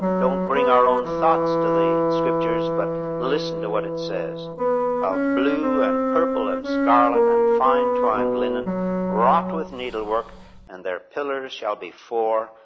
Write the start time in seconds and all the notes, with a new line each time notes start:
0.00 F#3
0.52 B3
1.03 E3
4.57 B3
5.09 C#4
5.60 C4
6.62 C#4
7.12 A#3
7.61 B3
8.12 B2
8.65 F#3